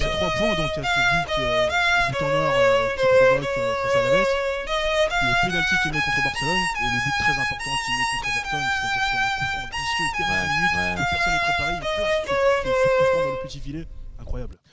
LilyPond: \new Staff \with { instrumentName = "violin" } { \time 4/4 \tempo 4 = 142 dis''2 f''4 dis''4 | f''4 cis''2 c''4 | cis''2. dis''4 | f''4 fis''4 gis''4 ais''4 |
gis''2 ais''4. gis''8 | g''2. ais''4 | gis''2 f''2 | dis''4 cis''4 c''2 | }